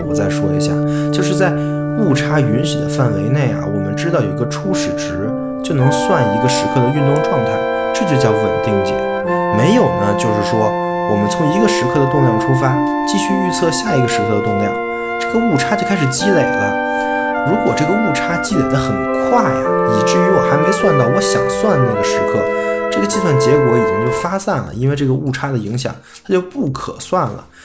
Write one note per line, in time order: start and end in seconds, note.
0.00 4.64 D3
0.00 5.77 A4
0.00 6.93 D5
0.00 5.79 F#5
4.64 5.22 D4
5.22 5.80 C4
5.79 6.95 B3
5.79 6.94 D4
5.79 9.25 G5
6.94 8.10 A#3
6.94 9.25 E4
6.94 12.71 C5
8.11 8.67 A3
8.67 9.23 G3
9.23 11.53 F3
9.23 16.17 F4
9.23 13.85 A5
11.56 12.13 F4
12.14 12.70 E4
12.70 13.27 D4
12.70 19.05 D5
13.27 13.85 C4
13.85 16.19 A#3
13.85 16.16 F5
16.17 18.50 B3
16.17 18.48 D4
16.17 17.33 G5
17.33 18.49 F5
18.49 19.64 C4
18.49 19.64 G4
18.49 19.63 E5
19.05 20.78 C5
19.63 20.79 F3
19.63 20.79 A4
19.63 21.93 D5
20.79 21.95 G3
20.79 21.92 G4
20.79 23.09 B4
21.92 23.11 G#3
21.92 24.23 E4
21.92 23.09 E5
23.10 24.26 A3
23.10 24.26 A4
23.10 24.26 C5